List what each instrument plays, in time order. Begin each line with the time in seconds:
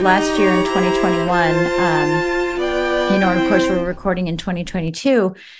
0.00 cello D#4, viola G4, violin D#5 A#5
0.35 violin C#5
0.64 cello E4, violin C5
1.29 viola F4, cello F4, violin A5
2.56 cello B3, violin D5 G5
3.21 cello C4, viola E4, violin C5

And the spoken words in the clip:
last year in 2021 um, you know, of course, we're recording in 2022.